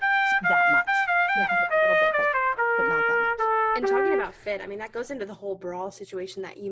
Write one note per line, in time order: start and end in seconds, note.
0.00 0.43 G5
0.43 0.85 F5
0.86 1.07 G5
1.07 1.28 F5
1.28 1.48 G5
1.48 1.69 F5
1.70 2.12 D#5
2.12 2.33 D5
2.33 2.55 C5
2.57 3.38 A#4
3.38 3.81 A4
3.83 4.25 G4